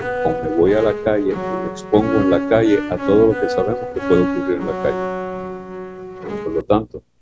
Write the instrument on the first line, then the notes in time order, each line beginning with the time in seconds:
double bass
0.00 B3
0.67 G#3
1.34 F#3
1.99 C#4
2.64 D4
2.97 C#4
3.30 B3
3.97 C#4
4.59 F#3
6.28 G#3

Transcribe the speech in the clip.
o me voy a la calle y me expongo en la calle a todo lo que sabemos que puede ocurrir en la calle. Por lo tanto,